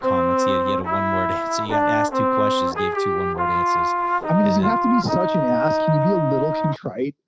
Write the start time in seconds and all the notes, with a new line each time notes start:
0.01 C4
0.84 E4
1.70 D4
2.11 C4
2.75 G#4
2.94 G4
3.38 F4
4.22 D#4
4.63 F4
5.07 D#4